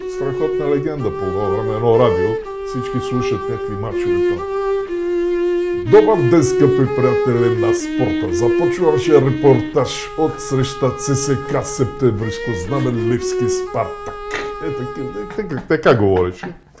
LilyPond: \new Staff \with { instrumentName = "viola" } { \time 4/4 \tempo 4 = 123 fis'2 g'2 | a'4 g'2. | f'4 g'4 f'2 | dis'8 f'8 fis'4 gis'4 fis'8 f'8 |
dis'4 f'4 fis'8 f'8 dis'4 | gis'1~ | gis'4 ais'4 dis'8 f'8 fis'4 | gis'1 | }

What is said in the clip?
Страхотна легенда по това време, едно радио, всички слушат някакви мачове там. Добър ден, скъпи приятели на спорта. Започваше репортаж от среща ЦСК Септемвриско знаме Ливски Спартак. Е, така, е, така, така говореше.